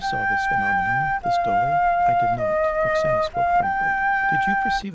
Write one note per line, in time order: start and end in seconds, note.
0.00 1.20 G5
1.22 2.37 F5
2.37 3.27 D#5
3.33 3.61 F5
3.61 4.81 G5